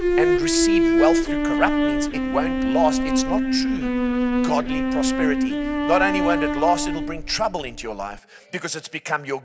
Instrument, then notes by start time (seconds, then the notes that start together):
viola
0.00 F4
0.40 E4
1.26 D4
2.12 C4
3.80 B3
4.66 C4
5.49 D4